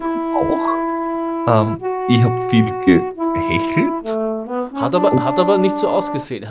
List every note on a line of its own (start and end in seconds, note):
0.00 1.77 E4
1.78 3.12 F#4
3.14 4.01 E4
4.01 4.46 A3
4.46 4.68 B3
4.70 4.91 C#4
4.91 6.25 D4